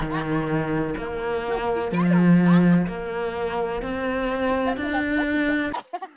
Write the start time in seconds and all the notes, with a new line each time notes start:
0.00 D#3
0.97 A#3
1.91 F3
2.87 A#3
3.82 C4
4.77 D4